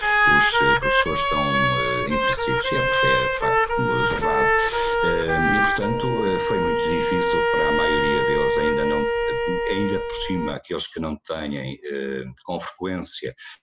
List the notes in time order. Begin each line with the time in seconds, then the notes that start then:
0.01 G#4
0.52 A#4
0.82 C5
1.04 C#5
2.09 C5
2.37 A#4
2.63 C5
3.40 A4
3.68 A#4
4.21 A4
4.71 A#4
5.28 G4
5.80 A#4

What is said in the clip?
os eh, professores estão envelhecidos, e é, é facto verdade, e portanto foi muito difícil difícil para a maioria deles, ainda não, ainda por cima, aqueles que não têm eh, com frequência